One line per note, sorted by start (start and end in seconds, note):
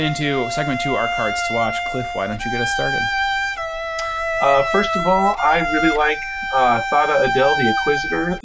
0.00 2.38 F5
2.38 3.56 G5
3.56 5.36 E5
5.37 5.97 F5
5.99 8.39 G5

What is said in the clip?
into segment two, our cards to watch. Cliff, why don't you get us started? Uh, first of all, I really like uh, Thada Adel the Acquisitor,